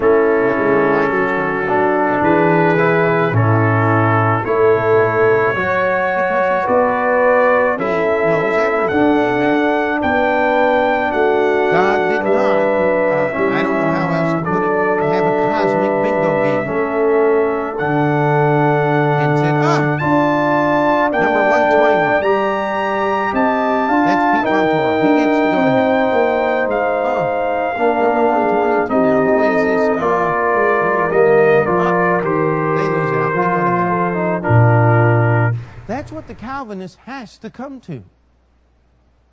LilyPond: <<
  \new Staff \with { instrumentName = "trumpet" } { \time 4/4 \tempo 4 = 54 a'2 b'4 a'4 | cis''2 d''4 e''4 | fis''4 g''4 fis''4 e''4~ | e''4 d''8 e''2~ e''8 |
fis''2 a''4 g''4 | ais''4 a''4 g''2 | f''2 dis''4 d''4 | dis''8 d''8 c''2 ais'4 | }
  \new Staff \with { instrumentName = "horn" } { \time 4/4 e'4 fis'4 gis'4 e'4 | a'4 cis''4 b'4 a'4~ | a'4 b'4 fis'4 b'4 | e'4 a'4 b'4 a'4~ |
a'2 d''2~ | d''4 dis''8 f''8 ais'4 c''4~ | c''4 ais'8 gis'8 g'8 a'8 ais'4~ | ais'2~ ais'8 a'8 f'4 | }
  \new Staff \with { instrumentName = "trombone" } { \time 4/4 cis'4. d'4 e'8 cis'4 | e'4 fis'2 e'4 | d'1 | cis'4 d'2 cis'4 |
d'2 f'4 d'4 | g'4. f'8 dis'2~ | dis'4 d'4 dis'4 f'4 | ais8 f'8 g'4 f'8. dis'16 d'4 | }
  \new Staff \with { instrumentName = "tuba" } { \time 4/4 a8 gis8 fis4 e4 a,4 | a4 fis4 b4 cis'4 | d'4 b4 a4 g8 fis8 | g8 e8 fis4 g4 a4 |
d2 d'4 ais8 a8 | g4 c'8 d'8 dis'8 d'8 c'8 ais8 | gis4 ais4 c'4 ais8 gis8 | g8 f8 dis4 f4 ais,4 | }
>>